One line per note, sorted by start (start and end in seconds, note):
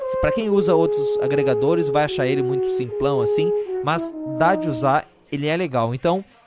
0.00 0.41 C5
0.42 2.05 G#4
2.06 2.87 F#4
2.88 3.65 G#4
3.65 3.86 F#4
3.92 4.11 E4
4.11 4.93 D#4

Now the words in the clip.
Para quem usa outros agregadores vai achar ele muito simplão assim, mas dá de usar, ele é legal. Então,